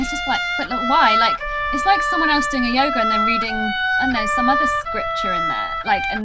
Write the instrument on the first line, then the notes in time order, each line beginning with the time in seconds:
oboe
0.00 F5
0.69 E5
1.39 D5
2.76 E5
3.47 F#5
4.14 D5
4.84 E5
5.84 G5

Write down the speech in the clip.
it's just like but why? Like it's like someone else doing a yoga and then reading i don't know some other scripture in there like and